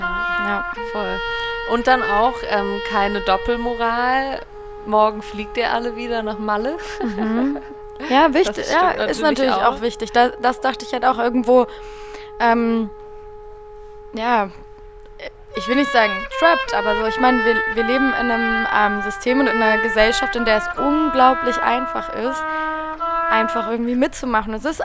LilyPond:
\new Staff \with { instrumentName = "oboe" } { \time 4/4 \tempo 4 = 81 f'4 ais'4. a'8 ais'4~ | ais'2 gis'2~ | gis'1~ | gis'1~ |
gis'1~ | gis'4 cis''4 c''8 ais'8 a'4 | g'2 a'4 g'8 f'8 | e'2 dis'4 e'4 | }